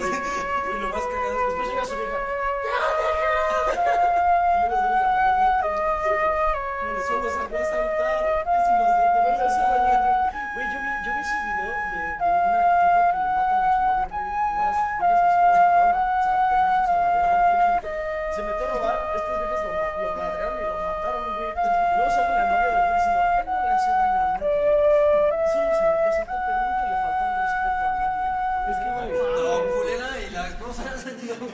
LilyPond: \new Staff \with { instrumentName = "flute" } { \time 4/4 \tempo 4 = 64 cis''4 b'4 cis''4 dis''4 | f''4 fis''4 dis''4 cis''4 | dis''4 f''4 fis''4 gis''4~ | gis''4 f''4 fis''4 gis''4 |
f''4 fis''4 f''4 dis''4~ | dis''2. f''4~ | f''4 fis''4 d''4 e''4 | fis''2. b'4 | }